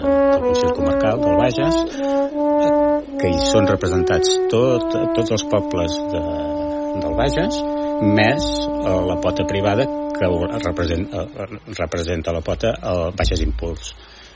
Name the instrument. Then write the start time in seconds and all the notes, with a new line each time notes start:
horn
0.01 C#4
0.39 B3
0.75 C#4
1.15 D4
1.51 E4
1.91 C#4
2.29 D4
3.05 C#4
3.79 F#4
4.56 E4
5.31 D4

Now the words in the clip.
del Consell Comarcal del Bages, que hi són representats tot, tots els pobles de, del Bages, més eh, la pota privada que representa, eh, representa la pota el Bages Impuls.